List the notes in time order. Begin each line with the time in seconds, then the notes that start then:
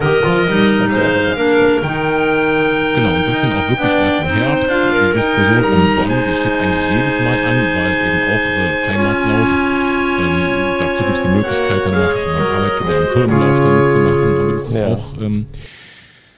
0.00 D#3 G4 A#4 D#5
0.22 F3 F4
0.47 G3 D#4
0.89 G#3 C5 F5
1.35 A#3 D4 A#4
1.82 D#3 D#4 G5
3.32 D#4
3.77 B3 D4 D5
4.24 C4 D#4 C5
4.67 D4 F4 F5
4.92 A#4
5.15 D#4 G5
5.62 G3 A#5
6.05 G#3 C5 G#5
8.94 C#4 F4 C#5
10.98 C4
11.43 A#3 F#4 F#5
11.90 G#3 G#4 F5
12.14 D#5
12.36 F#3 A#4
12.83 G#3 G#4 C5
13.06 F#4
13.28 C#3 F4 G#4 C#5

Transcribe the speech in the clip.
Finde ich, find ich schon sehr bemerkenswert. Genau, und deswegen auch wirklich erst im Herbst. Die Diskussion um Bonn, die steht eigentlich jedes Mal an, weil eben auch äh, Heimatlauf. Ähm, dazu gibt es die Möglichkeit dann noch von meinem Arbeitgeber am Firmenlauf da mitzumachen. Aber das ist ja. auch ähm,